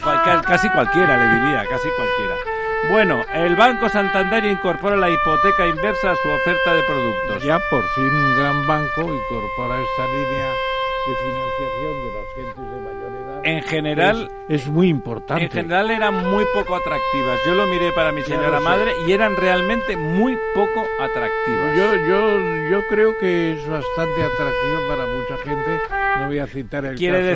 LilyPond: \new Staff \with { instrumentName = "oboe" } { \time 4/4 \tempo 4 = 73 e'8 fis'8 g'4 b'4 a'4 | g'2 d''4 c''4~ | c''4 d''2 c''4~ | c''2.~ c''16 g'8.~ |
g'2.~ g'16 a'8 b'16~ | b'16 c''2 b'4 c''8.~ | c''16 a'2.~ a'8.~ | a'4 b'2 a'8 g'8 | }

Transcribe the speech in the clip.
Cual- ca- casi cualquiera, le diría, casi cualquiera. Bueno, el Banco Santander incorpora la hipoteca inversa a su oferta de productos. Ya por fin un gran banco incorpora esta línea de financiación de las gentes de mayor edad. En general- es, es muy importante. En general eran muy poco atractivas. Yo lo miré para mi señora madre y eran realmente muy poco atractivas. Yo, yo, yo creo que es bastante atractiva para mucha gente. No voy a citar el Quiere caso.